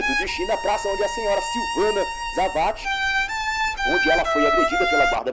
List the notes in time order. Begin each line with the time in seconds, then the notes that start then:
0.00 G#5
0.26 A#5
2.83 G5
3.28 A5
3.77 G5
4.24 E5
4.69 F5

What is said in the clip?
do destino, a praça onde a senhora Silvana Zavati onde ela foi agredida pela guarda